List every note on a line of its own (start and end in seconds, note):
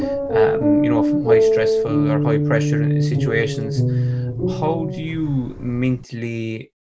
0.00 0.29 C#4
0.29 0.60 A3
0.60 1.23 D4
1.24 1.87 A3
1.87 3.13 D3
3.14 3.75 C#3
3.75 4.38 B2
4.41 5.04 F#3